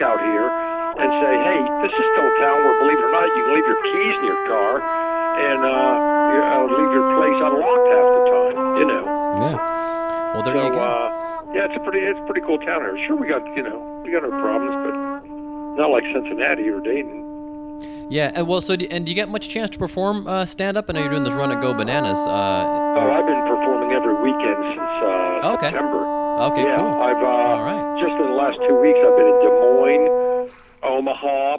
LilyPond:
\new Staff \with { instrumentName = "trombone" } { \time 4/4 \tempo 4 = 63 e'4 d'4 a'2 | g'4 e'4 d'4 c'4 | b4 c'8 d'8 e'2 | d'2. cis'4 |
d'1~ | d'2 cis'4 d'4~ | d'2 e'4 d'4~ | d'2 b2 | }